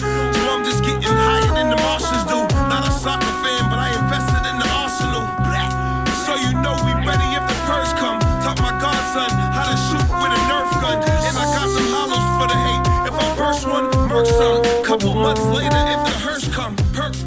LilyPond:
\new Staff \with { instrumentName = "trombone" } { \time 4/4 \tempo 4 = 119 gis'2 a'4 dis'4 | e'8 dis'8 cis'4 fis'2~ | fis'1~ | fis'4 e'4 fis'4 e'4~ |
e'4 fis'2. | f'4. dis'4 d'8 g'4 | f'2 dis'8 d'8 c'4 | ais4. a16 g16 a4 d'4 | }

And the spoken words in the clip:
So I'm just getting higher than the Martians do. Not a soccer fan, but I invested in the arsenal. Blah. So you know we ready if the purse come. Taught my godson how to shoot with a Nerf gun. And I got some hollows for the hate. If I burst one, murk some. Couple months later, if the hearse come, perks